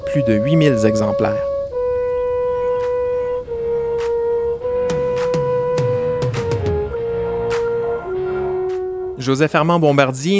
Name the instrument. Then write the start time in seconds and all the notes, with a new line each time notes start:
horn
0.00 C#5
1.71 B4
3.47 A#4
4.60 B4
6.34 A#4
6.60 G#4
6.90 A#4
8.03 F#4